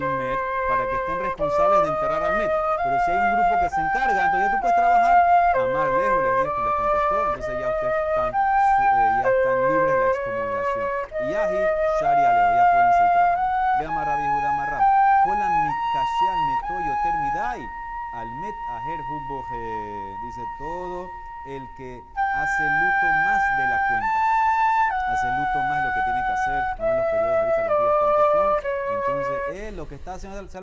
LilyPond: \new Staff \with { instrumentName = "flute" } { \time 4/4 \tempo 4 = 65 c''4. d''8 dis''4 f''4 | g''4 f''4 c''4 d''4 | dis''4 g''4 c''4 cis''4 | dis''4 f''4. fis''8 gis''4 |
g''8 gis''8 ais''4 gis''4 ais''4~ | ais''1 | g''2 a''4 fis''4~ | fis''4 e''4 d''4 cis''4 | }